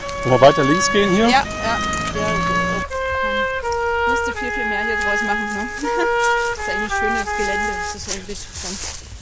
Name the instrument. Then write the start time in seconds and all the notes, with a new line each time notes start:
oboe
0.00 C#5
1.43 D#5
2.13 C#5
2.90 C5
3.62 A#4
4.34 G#4
5.83 A#4
6.57 G#4
6.89 G4
7.25 G#4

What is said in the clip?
Wollen wir weiter links gehen hier? ja, ja. ja man müsste viel, viel mehr hier draus machen. Ne? Das ist eigentlich ein schönes Gelände. Das ist eigentlich ganz